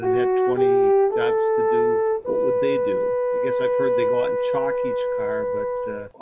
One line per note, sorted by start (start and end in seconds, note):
0.01 0.56 F#4
0.56 1.11 G4
1.11 2.22 A4
2.24 6.11 B4